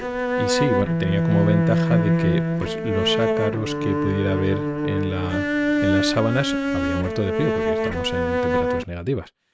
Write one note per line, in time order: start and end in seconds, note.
0.00 0.85 B3
0.85 2.61 E3
2.64 3.52 A3
3.54 5.29 D3
5.29 6.17 D4
6.17 7.04 C#4
7.04 7.92 A3
7.93 8.81 B3